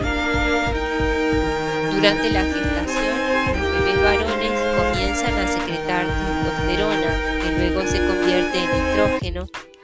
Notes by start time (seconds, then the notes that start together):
0.00 A#3 D4 A#4 F5
0.72 D#4 G5
1.44 D#3
2.16 D#4
2.50 D4
2.84 C4 C5 G#5
3.53 A#3 G4 G5
4.25 G#3 C5 F5
4.97 A#3 D4 A#4
5.68 D#3 D#4 G5
7.09 D#4
7.78 D4 F4 G#5
8.50 C4 D#4 C5